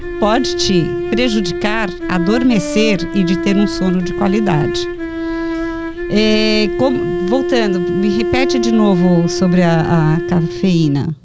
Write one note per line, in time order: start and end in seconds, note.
0.00 2.00 F4
2.00 2.48 E4
2.48 2.97 D4
2.97 3.97 E4
4.00 4.98 F4
4.98 5.96 E4
5.96 10.96 F4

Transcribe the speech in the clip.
pode te prejudicar, adormecer e de ter um sono de qualidade. É, como- voltando, me repete de novo sobre a, a cafeína.